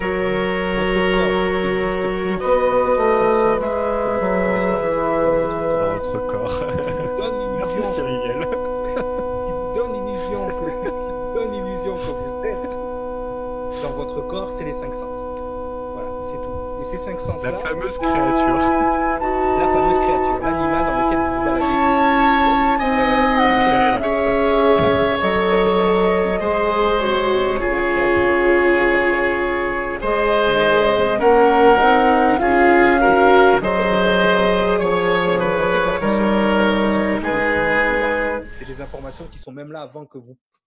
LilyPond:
<<
  \new Staff \with { instrumentName = "flute" } { \time 4/4 \tempo 4 = 50 cis''2 dis''4 e''4~ | e''4 fis''2.~ | fis''1~ | fis''2. gis''4 |
a''4 gis''4 a''4 gis''8 fis''8 | e''4 dis''4. cis''4.~ | cis''4 dis''4 fis''4 f''4 | dis''4 cis''2 b'4 | }
  \new Staff \with { instrumentName = "oboe" } { \time 4/4 ais'2 b'2~ | b'1~ | b'1~ | b'1~ |
b'2 cis''4 dis''4 | cis''2 c''4 gis'4~ | gis'4 c''4 ais'4 gis'8 ais'8 | c''4 cis''8 b'8 ais'4 gis'4 | }
  \new Staff \with { instrumentName = "viola" } { \time 4/4 fis'2. gis'4~ | gis'4 dis'2.~ | dis'1~ | dis'2. e'4 |
fis'4 e'2 dis'4 | gis'4 a'4 gis'8 fis'8 f'4~ | f'4 gis'4 cis'8 dis'8 f'8 fis'8 | gis'2 dis'2 | }
  \new Staff \with { instrumentName = "bassoon" } { \time 4/4 fis2 b8 a8 gis8 fis8 | e4 b2.~ | b1~ | b2. e'4 |
dis'4 e'4 cis'4 c'4 | cis'4 fis4 gis4 cis4~ | cis4 gis4 ais8 c'8 cis'4 | fis4 f4 g4 gis4 | }
>>